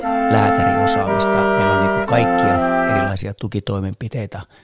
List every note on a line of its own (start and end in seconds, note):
0.00 1.03 A3
0.00 1.03 C4
0.00 1.05 A4
0.00 1.03 F5
1.03 2.06 G3
1.03 2.06 G4
1.03 2.06 A#4
1.03 2.08 E5
2.06 3.10 F3
2.06 3.09 C4
2.06 2.58 A4
2.06 2.56 F5
2.56 3.10 G4
2.56 3.08 E5